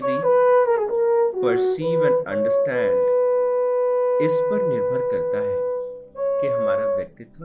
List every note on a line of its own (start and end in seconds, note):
0.01 0.23 C#5
0.23 0.66 B4
0.66 0.77 A#4
0.77 0.88 G#4
0.89 1.33 A#4
1.33 1.77 F#4
1.80 2.25 B4
2.28 2.71 C#5
2.71 6.14 B4
6.14 7.04 C#5